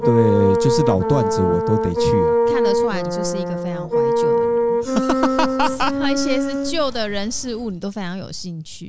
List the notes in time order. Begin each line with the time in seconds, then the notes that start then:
0.00 A#3
0.99 A3
1.94 A#3
2.90 F3
3.90 A#3
4.84 C4
5.79 C#4